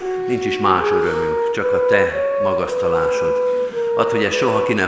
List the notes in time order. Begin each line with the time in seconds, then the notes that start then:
0.00 F#4
0.79 G#4
1.04 A#4
1.60 B4
2.10 C#5
2.66 B4
3.73 A#4
4.27 B4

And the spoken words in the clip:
nincs is más örömünk, csak a te magasztalásod. Add, hogy ez soha ki ne